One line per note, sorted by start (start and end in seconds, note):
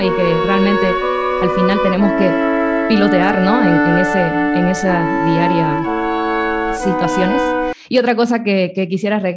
0.00 0.97 A#3
0.00 1.97 F#4
0.00 1.46 C#5
0.00 0.99 C#5
0.99 1.96 B3
0.99 1.97 D5
1.47 1.95 B4
1.96 2.90 C#4
1.96 2.95 E4
1.96 5.82 A4
1.96 2.93 E5
2.90 4.83 D4
2.90 4.87 F#5
4.83 5.82 C#4
4.83 6.76 E4
4.83 5.83 A5
5.82 6.79 A3
5.82 6.79 C#5
5.82 7.73 F#5
6.78 7.73 B3
6.78 7.73 D#4
6.78 7.73 B4